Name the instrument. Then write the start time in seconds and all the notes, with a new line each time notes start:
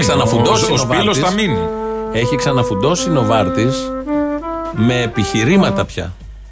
bassoon
0.00 B3
0.36 A3
0.72 G#3
1.45 A3
2.19 B3
2.95 C4
4.04 D4
4.41 E4
4.74 F4
5.12 G4
5.50 G3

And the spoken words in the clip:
ξαναφουντώσει Ο, ο, ο Σπύλος Νοβάρτης. θα μείνει. Έχει ξαναφουντώσει Νοβάρτης με επιχειρήματα πια.